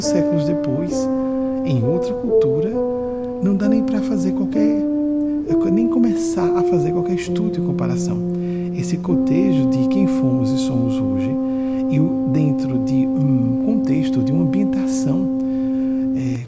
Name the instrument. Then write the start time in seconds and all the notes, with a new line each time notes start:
tuba
0.02 D4
0.90 C4
1.81 B3
2.27 A3
2.71 B3
3.62 C4
4.53 D4
5.48 E4
6.36 F4
7.25 F3
9.08 C4